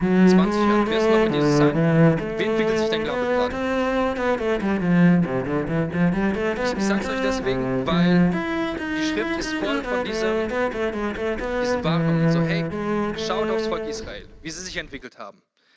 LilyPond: \new Staff \with { instrumentName = "cello" } { \time 4/4 \tempo 4 = 137 fis4 gis4 a4 d4 | e4 a2 b4 | c'4. b8 a8 g8 f4 | c8 d8 e8 f8 g8 a8 b8 g8 |
c'4 c4 f4 e'4 | dis'4 e'8 dis'8 cis'8 b8 a4 | b8 a8 gis8 a8 b4 e4~ | e4 gis4 a2 | }